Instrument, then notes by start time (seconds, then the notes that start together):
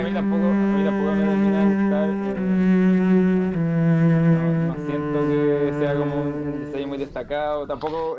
cello
0.00 G3
2.36 F#3
3.54 E3
4.72 D3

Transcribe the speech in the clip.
A mí, a mí tampoco, a mí tampoco me termina de gustar. eh, no, no, no siento que sea como un, un diseño muy destacado. Tampoco